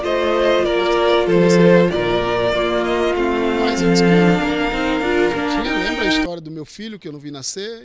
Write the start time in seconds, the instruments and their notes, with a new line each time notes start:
0.00 cello A3, viola F4, violin C5 D#5
0.64 cello A#3, violin A#4 D5
1.26 cello F3, violin A4 C5
1.90 cello A#2, violin A#4 D5
2.51 viola A#3, cello A#3, violin F4
2.84 violin D#5
3.14 cello A3, viola C4, violin F5
3.77 cello F3, violin A4
4.10 viola D4
4.40 cello A#3, violin A#4
4.71 cello C4, viola D#4
5.01 cello D4, viola F4
5.33 cello A#3, viola D4
5.64 viola D#4, cello D#4, violin G5